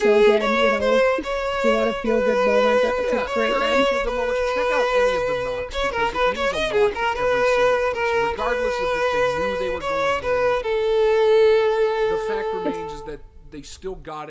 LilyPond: \new Staff \with { instrumentName = "violin" } { \time 4/4 \tempo 4 = 147 gis'4 cis''4 c''4 cis''4~ | cis''4 b'2. | cis''2 b'2~ | b'2 cis''8 ais'8 b'8 cis''8 |
dis''8 gis'8 ais'8 b'2 ais'8~ | ais'8 b'2.~ b'8 | cis''4 b'4 a'2~ | a'1 | }